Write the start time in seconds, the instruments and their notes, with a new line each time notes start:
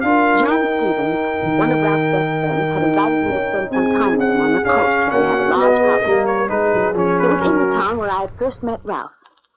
0.00 tuba D4, trombone F4, horn A#4, trumpet F5
0.47 tuba D#4, trombone D#4, trumpet G5
1.42 tuba D#3
2.77 tuba D#4
3.29 tuba C#4
3.70 tuba C4, horn G#4, trumpet G#5
4.19 trumpet F#5
4.64 trombone C#4, tuba C#4, trumpet F5
5.10 tuba A#3, horn F#4, trumpet F#5
5.54 tuba B3, trombone B3, trumpet D#5
5.80 horn G#4
6.01 tuba G3, trombone A#3, horn A#4
6.26 trumpet C#5
6.48 tuba G#3, trombone D#4, horn G#4, trumpet B4
6.74 tuba F#3
6.94 tuba F3, trombone C#4, trumpet C#5
7.18 trumpet B4
7.40 tuba F#3, horn F#4, trumpet A#4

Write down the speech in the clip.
John Stevens, one of Ralph's best friends, had invited me to spend some time with him on the coast where he had a large house. It was in the town where I had first met Ralph.